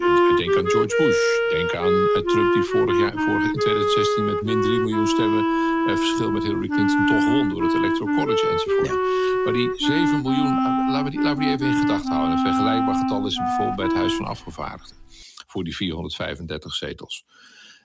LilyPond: \new Staff \with { instrumentName = "clarinet" } { \time 4/4 \tempo 4 = 135 f'4 g'8 gis'8 ais'2 | gis'4 f'4 fis'8 f'8 dis'4 | gis'2 fis'4 e'4~ | e'2. d'4~ |
d'4 e'4 d'8 a'4 g'8 | fis'2 d'4 c'4~ | c'4 d'8 c'8 d'4 c'4~ | c'2 b4 e'4 | }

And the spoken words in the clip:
denk aan George Bush. Denk aan Trump die vorig jaar, vorig, in 2016 met min 3 miljoen stemmen verschil met Hillary Clinton toch won door het Electoral College enzovoort. Maar die 7 miljoen, laten we die, laten we die even in gedachten houden. Een vergelijkbaar getal is er bijvoorbeeld bij het Huis van Afgevaardigden voor die 435 zetels.